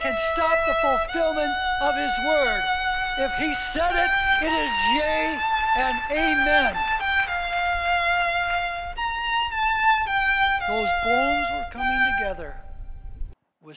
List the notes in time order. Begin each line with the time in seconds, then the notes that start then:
0.00 E5
1.07 F#5
3.89 G5
4.46 A#5
5.00 A5
6.15 G5
6.73 A5
7.00 G5
7.27 F5
8.95 A#5
9.50 A5
10.06 G5
10.60 F5
11.77 G5